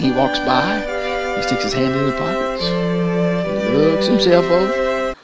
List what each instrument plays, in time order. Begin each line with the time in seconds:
0.00 cello B3, viola D4, violin D5 G5
0.87 viola G4, violin F5
1.71 cello C4, violin C5 E5
2.58 cello F3, viola A4, violin D5
3.42 cello G3, viola G4, violin B4
4.28 cello C4, violin C5 E5